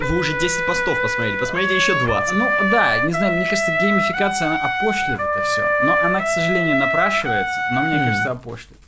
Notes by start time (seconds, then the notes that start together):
0.00 B4
1.54 C#5
2.07 D5
3.12 E5
4.13 F#5
5.17 D5
6.19 E5
7.25 F#5